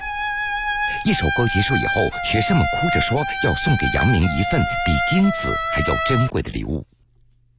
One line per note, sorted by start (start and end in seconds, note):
0.00 1.05 G#5
1.05 2.11 G5
2.11 3.16 F5
3.16 4.21 G5
4.22 5.22 F5
5.22 6.27 E5